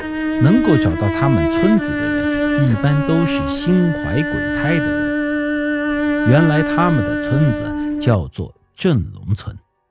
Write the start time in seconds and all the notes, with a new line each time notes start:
0.00 D#4
0.91 E4
1.77 D4
2.72 C#4
3.58 D4